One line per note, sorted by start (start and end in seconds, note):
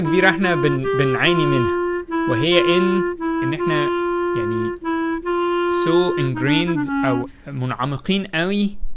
0.00 0.39 E4
0.39 0.80 F4
0.80 1.21 G4
1.22 2.04 F4
2.07 2.47 E4
2.47 3.16 F4
3.16 3.56 E4
3.56 4.78 F4
4.81 5.22 E4
5.22 6.32 F4
6.32 6.42 D#4
6.43 6.64 D4
6.64 6.74 E4
6.74 6.84 D4
6.84 7.25 C#4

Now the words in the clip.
كبيرة إحنا بن... بنعاني منها. وهي إن إن إحنا يعني سو so ingrained أو منعمقين قوي